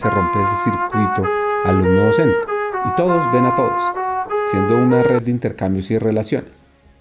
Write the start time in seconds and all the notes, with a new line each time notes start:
0.02 F4
0.91 F#4
1.23 G#4
1.83 A#4
2.47 G#4
2.72 F#4
3.08 F4
3.95 F#4
4.29 G#4
4.89 A#4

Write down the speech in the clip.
se rompe el circuito alumno-docente y todos ven a todos, siendo una red de intercambios y relaciones.